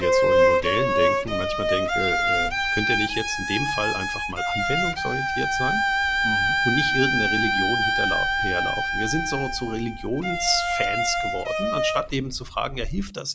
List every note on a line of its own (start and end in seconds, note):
0.00 0.62 C5
0.62 1.24 C#5
1.27 1.88 D#5
1.88 2.50 F5
2.50 3.08 G5
3.08 4.32 G#5
4.36 4.95 F5
4.95 10.21 G5
10.22 11.44 F5
11.44 12.06 D#5